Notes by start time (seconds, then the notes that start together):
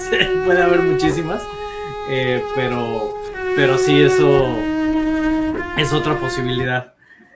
0.00 F#4
1.12 G#4
3.33 F#4
4.42 D#4
5.57 F4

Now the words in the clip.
puede haber muchísimas, eh, pero, pero sí, eso es otra posibilidad.